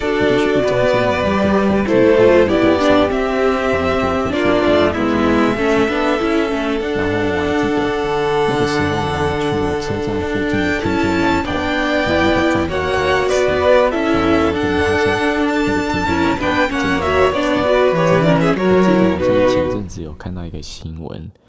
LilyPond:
<<
  \new Staff \with { instrumentName = "violin" } { \time 4/4 \tempo 4 = 97 d''2. c''4 | d''4 e''2 d''4 | e''2. fis''4~ | fis''1~ |
fis''4 g''8 a''4 g''4.~ | g''8 fis''4 d''4 e''4 fis''8~ | fis''4 a''4. g''8 fis''8 e''8 | d''4 cis''8 d''16 e''16 cis''4 b'4 | }
  \new Staff \with { instrumentName = "violin" } { \time 4/4 a'4 b'2 a'4 | g'2. f'4 | e'4 a'2.~ | a'1~ |
a'2~ a'8 d''4.~ | d''8 cis''4 b'4 a'4.~ | a'2 ais'8 b'8 cis''4~ | cis''8 b'4 ais'16 gis'16 ais'4 fis'4 | }
  \new Staff \with { instrumentName = "viola" } { \time 4/4 fis'2 g'4 e'8 f'8 | e'8 d'8 c'2 d'4 | b4 cis'8 d'8 e'8 cis'8 d'4~ | d'1~ |
d'4. e'4 d'4 e'8~ | e'8 fis'2 e'4 d'8~ | d'2 e'8 d'8 cis'8 fis'8 | d'8 fis'8 g'8 cis'8 fis'8 e'8 dis'4 | }
  \new Staff \with { instrumentName = "cello" } { \time 4/4 d'4 b4 g4 a4 | b4 c'2 ais8 a8 | gis4 a8 b8 cis'8 a8 d'4~ | d'4 d2.~ |
d8 d'4 cis'4 b4.~ | b8 ais4 b4 cis'4 d'8~ | d'2 cis'8 b8 ais4 | b4 e4 fis4 b,4 | }
>>